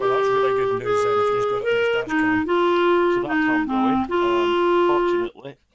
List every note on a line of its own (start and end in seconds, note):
0.00 0.82 G4
0.82 1.63 G#4
1.63 2.03 A#4
2.06 2.45 D#4
2.45 3.26 F4
3.26 3.66 D#4
3.66 4.06 C4
4.08 5.28 F4